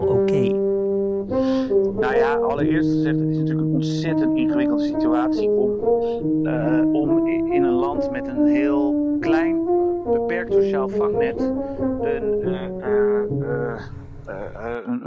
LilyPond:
\new Staff \with { instrumentName = "tuba" } { \time 4/4 \tempo 4 = 140 g2. c'4 | g8 gis8 ais4 dis2~ | dis4. dis'4 d'4 dis'8~ | dis'8 gis4 ais4 dis4 dis'8~ |
dis'8 e'4 f'4 cis'4 d'8~ | d'4. e'4 f'4 ais8~ | ais8 g4 gis8 ais8 c'8 cis'8 c'8 | ais8 gis8 fis4 gis4 cis4 | }